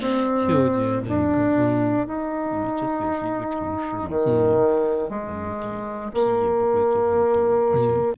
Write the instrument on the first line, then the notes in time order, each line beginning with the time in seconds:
bassoon
0.00 C4
1.08 D4
2.07 D#4
4.09 D#3
5.09 G#3
6.13 A#3